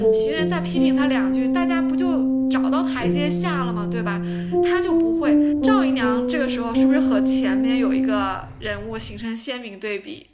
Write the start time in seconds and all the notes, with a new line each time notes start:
0.00 A3
0.37 F3
0.74 C4
3.02 F3
4.51 F4
4.86 E4
5.23 D4
5.61 C4
5.99 B3
6.73 C4